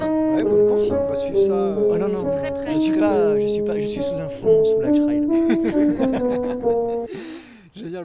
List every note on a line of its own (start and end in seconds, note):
0.00 0.42 D#4
0.43 0.87 G#3
0.89 1.32 C#4
1.32 1.74 G3
1.74 2.18 G#3
2.22 2.66 C#4
2.66 3.07 D#4
3.07 3.95 G#3
3.95 4.40 C#4
4.43 4.84 A3
4.84 5.28 D4
5.28 5.71 E4
5.71 5.93 D4
5.98 6.17 C4
6.17 6.62 B3
6.62 7.06 A#3